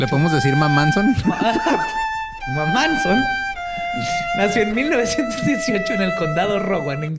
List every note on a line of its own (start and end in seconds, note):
0.00 1.18 G5
1.22 2.40 A5
2.40 3.55 G5
3.55 4.73 F5
4.74 7.09 E5